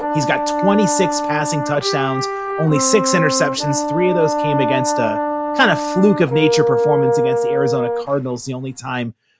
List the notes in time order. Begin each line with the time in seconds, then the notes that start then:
0.00 D4
1.80 G4
2.68 C4
3.57 D4
6.27 A#3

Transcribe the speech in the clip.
He's got 26 passing touchdowns, only six interceptions. Three of those came against a kind of fluke of nature performance against the Arizona Cardinals, the only time